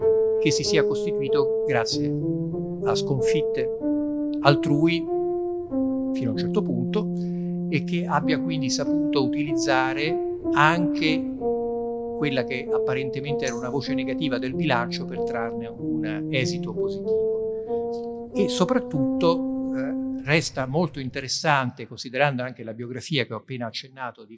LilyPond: \new Staff \with { instrumentName = "tuba" } { \time 4/4 \tempo 4 = 95 a4 gis4 a4 d8 e8 | f8 g8 a4 d'4 e'4 | f'4 c'4 f2~ | f4 c'4 d'4 e'4 |
f'8 e'8 d'8 c'8 ais2 | a4 ais4 c'4 f4 | ais4 dis4 f8 g8 a4 | ais4 b4 c'2 | }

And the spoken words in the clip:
che si sia costituito grazie a sconfitte altrui fino a un certo punto e che abbia quindi saputo utilizzare anche quella che apparentemente era una voce negativa del bilancio per trarne un esito positivo. E soprattutto eh, resta molto interessante, considerando anche la biografia che ho appena accennato di